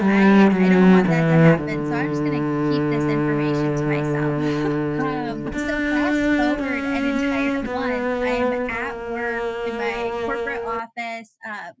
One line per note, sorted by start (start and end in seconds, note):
0.00 0.51 G3
0.51 1.03 F#3
1.07 1.57 E3
1.57 5.52 D3
5.53 6.58 D4
6.58 7.64 C#4
7.65 8.70 B3
8.70 10.79 A#3